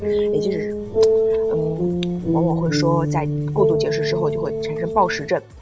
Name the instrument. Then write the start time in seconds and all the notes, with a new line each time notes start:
tuba
0.00 G#3
0.93 A3
1.77 F3
2.25 E3
2.67 D3
3.55 A3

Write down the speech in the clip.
也就是，嗯，往往会说，在过度节食之后就会产生暴食症。